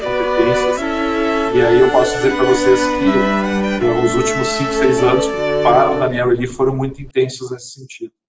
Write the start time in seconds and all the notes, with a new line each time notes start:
0.00 B3 F#4 B4 D5
0.76 C#4 E4 A4 E5
1.52 D4 F#5
2.29 B3 B4
3.03 G3 E5
3.43 F#5
3.62 G5
3.80 A3 A4 E5
4.57 C#4
4.97 D5
5.33 D3 F#4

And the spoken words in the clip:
competências. E aí eu posso dizer para vocês que os últimos cinco, seis anos para o Daniel Eli foram muito intensos nesse sentido.